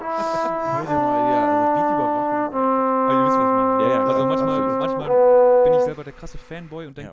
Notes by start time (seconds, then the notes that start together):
0.00 E4
0.85 D4
2.51 C4
5.06 B3